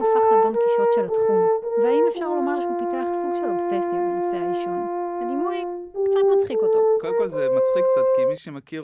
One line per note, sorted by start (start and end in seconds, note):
0.00 0.53 A4
0.53 1.07 A#4
1.08 1.62 A4
1.62 2.15 A#4
2.15 5.93 F4
5.94 6.48 G4
6.50 7.02 A4
7.02 7.29 A#4
7.32 8.38 C5